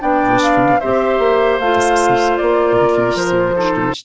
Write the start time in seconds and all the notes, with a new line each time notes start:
0.00 B3 D4 D5 G5
0.42 F5
0.80 C4 G4 C5 E5
1.18 A#3
1.59 A3 F4 F5
2.37 A#3 D5
2.76 A#4
3.15 F3 C5
3.56 D#4 A4